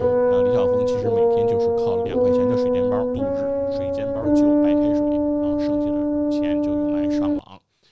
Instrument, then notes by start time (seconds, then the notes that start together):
tuba
0.00 B3
1.03 A#3
2.13 B3
3.17 C#4
4.23 D4